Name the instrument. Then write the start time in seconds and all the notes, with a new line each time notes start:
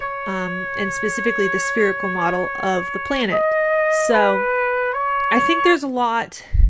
trumpet
0.00 C#5
3.31 D#5
4.12 B4
4.93 C#5